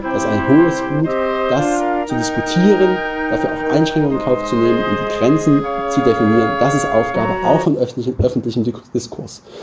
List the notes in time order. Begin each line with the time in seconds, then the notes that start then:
0.00 C3 E4 G4 C5
1.03 C4 G4 C5 D#5
1.54 D4 F4 F5
1.78 A#4
2.08 D#4 G5
3.60 D#3
4.08 G#3 C5 D#5
4.61 G#4
5.60 C#3 C#5 F5
7.13 F#3 F#4 A#5
7.41 F3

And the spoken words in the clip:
Das ist ein hohes Gut, das zu diskutieren, dafür auch Einschränkungen in Kauf zu nehmen und die Grenzen zu definieren. Das ist Aufgabe auch von öffentlichem, öffentlichem Diskurs.